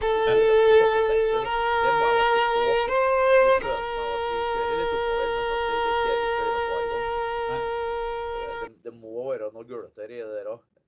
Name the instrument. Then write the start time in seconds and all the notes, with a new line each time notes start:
violin
0.01 A4
1.44 A#4
2.88 C5
3.61 A#4